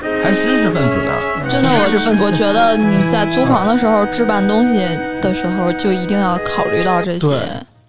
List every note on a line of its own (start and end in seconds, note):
0.00 0.71 C4
0.00 0.71 D#4
0.00 1.40 G#4
0.00 0.72 D#5
0.71 1.41 C#4
0.71 1.44 E5
1.40 1.76 B3
1.40 2.80 D#4
1.40 7.04 B4
1.40 2.10 F#5
1.76 2.11 A3
2.10 2.48 G#3
2.10 3.51 G#5
2.50 2.82 F#3
2.80 3.53 E3
2.80 3.51 E4
3.54 7.04 B3
3.54 6.36 D#4
3.54 6.34 F#5
6.34 7.04 G#4
6.34 7.04 D#5